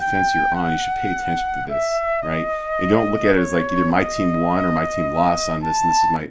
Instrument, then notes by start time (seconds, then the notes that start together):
flute
0.00 G5
0.54 F#5
1.68 E5
2.21 D#5
3.36 C#5
3.92 D#5
5.60 A5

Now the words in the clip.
fence you're on, you should pay attention to this right? And don't look at it as like either my team won or my team lost on this, and this is my